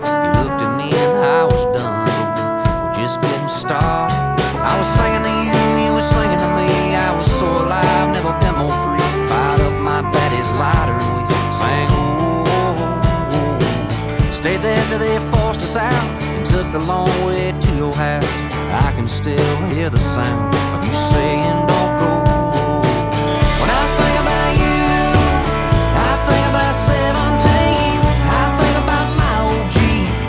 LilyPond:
\new Staff \with { instrumentName = "trombone" } { \time 4/4 \tempo 4 = 66 d'8 cis'8 b4 e'2 | fis'4 e'4 d'2 | c'8 d'8 e'8 f'8 g'4 f'4~ | f'2 e'4 d'4~ |
d'1~ | d'2 cis'4 d'4~ | d'2 e'4 fis'4 | e'2 d'4 cis'4 | }